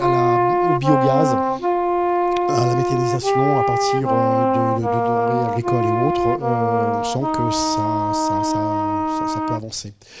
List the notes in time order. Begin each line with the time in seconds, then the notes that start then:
0.00 F4
0.79 C4
1.59 F4
3.21 G4
4.01 C4
4.80 A#3
5.60 F4
6.38 A#3
7.18 D#4